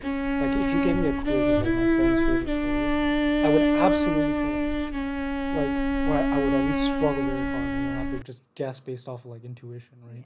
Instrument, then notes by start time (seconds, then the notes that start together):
viola
0.02 C#4
1.25 D4
1.64 E4
2.46 D4
4.92 C#4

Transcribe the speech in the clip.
Like if you gave me a quiz of like my friend's favorite colors, I would absolutely fail. Like or I, I would at least struggle very hard. I don't have to just guess based off of like intuition, right?